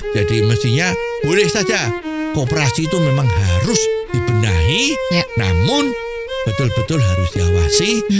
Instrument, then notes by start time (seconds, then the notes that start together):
violin
0.01 G#4
0.81 A#4
1.20 G#4
1.59 F#4
1.82 F4
2.02 D#4
2.46 G#4
2.59 A#4
2.83 C5
3.22 A#4
3.46 C5
3.65 A4
4.08 F4
4.46 A#4
4.87 C5
5.27 A#4
6.27 C5
6.47 C#5
6.67 C5
6.91 C#5
7.32 G#4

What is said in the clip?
jadi mestinya boleh saja. Koperasi itu memang harus dibenahi Ya. namun betul-betul harus diawasi.